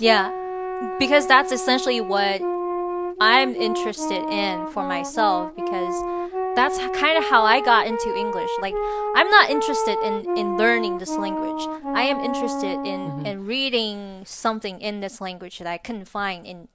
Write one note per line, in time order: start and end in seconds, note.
0.00 2.35 F#4
2.35 3.13 F4
3.13 3.51 F#4
3.51 3.91 F4
3.94 4.71 D#4
4.71 5.10 C#4
5.11 5.50 D#4
5.52 6.28 F4
6.28 7.07 F#4
7.08 7.85 G#4
7.85 8.64 A#4
8.68 9.46 G#4
9.46 10.21 A4
10.21 11.00 F4
11.03 11.78 D#4
11.78 13.36 C#4